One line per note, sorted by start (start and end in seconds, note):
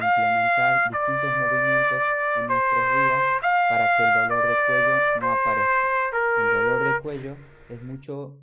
0.00 0.91 F5
0.92 2.49 D5
2.49 3.40 C5
3.42 4.29 F5
4.29 5.20 D5
5.21 6.12 C5
6.12 7.03 A#4